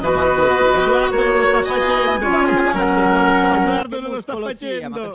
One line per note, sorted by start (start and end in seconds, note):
0.00 1.11 B3
0.00 2.20 F#4
0.00 1.11 B4
0.00 1.09 D#5
1.11 1.65 A#3
1.11 1.64 C#5
1.11 1.65 C#5
1.64 2.21 B3
1.64 2.19 D#5
1.64 2.74 G#5
2.21 2.73 C#4
2.21 2.74 F4
2.21 2.47 C#5
2.47 2.74 G#4
2.73 3.82 F#3
2.73 3.83 C#4
2.73 3.83 A#4
2.73 3.83 F#5